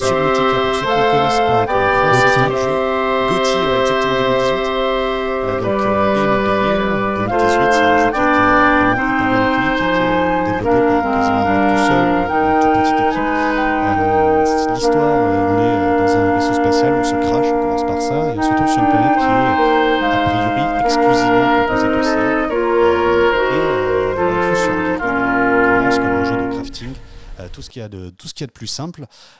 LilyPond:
<<
  \new Staff \with { instrumentName = "flute" } { \time 4/4 \tempo 4 = 72 e''4 f''4 g''4 e''4~ | e''2~ e''8. d''4~ d''16~ | d''8. f''4 g''2 gis''16~ | gis''8. f''2 g''4 gis''16~ |
gis''16 g''4. f''2~ f''16~ | f''2 g''2 | f''2 dis''4 cis''4 | c''2 ais'2 | }
  \new Staff \with { instrumentName = "oboe" } { \time 4/4 c''2 d''4 c''4~ | c''2~ c''8. b'4~ b'16~ | b'8. c''4 d''4 c''4~ c''16~ | c''8. ais'2. b'16~ |
b'8. ais'2.~ ais'16~ | ais'2. c''4~ | c''4 ais'4. a'8 ais'4~ | ais'4 a'4 f'2 | }
  \new Staff \with { instrumentName = "clarinet" } { \time 4/4 g'4 a'4 g'2~ | g'1~ | g'8. f'8 dis'8 d'4 dis'4~ dis'16~ | dis'8. d'8 c'8 d'4 dis'4~ dis'16~ |
dis'4.~ dis'16 d'2~ d'16~ | d'2 dis'2~ | dis'4 d'4 dis'4 f'4 | fis'4 f'8 dis'8 cis'2 | }
  \new Staff \with { instrumentName = "bassoon" } { \time 4/4 c'4 a4 b4 c'4~ | c'2~ c'8. g4~ g16~ | g8. a4 b4 c'4 f16~ | f8. ais8 gis8 g8 f8 dis4 gis16~ |
gis8. dis4 ais2~ ais16~ | ais2 dis'8 d'8 c'8 ais8 | gis4 ais4 c'4 ais4 | dis4 f4 ais,2 | }
>>